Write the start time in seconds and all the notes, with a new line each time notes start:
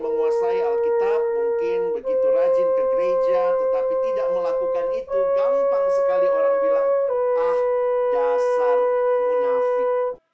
0.00 A#4
2.03 C5
5.07 C#5
7.09 B4